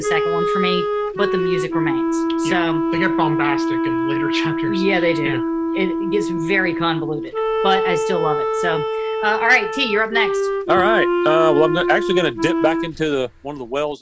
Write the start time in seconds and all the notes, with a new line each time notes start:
0.00 G#4
1.13 F#4
1.67 E4
7.32 A4
10.10 G4
10.66 F4
12.34 E4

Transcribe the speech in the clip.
second one for me but the music remains so yeah, they get bombastic in later chapters. Yeah, they do Yeah. it gets very convoluted but i still love it so uh, all right t you're up next All right. Uh, well, I'm go- actually going to dip back into the one of the wells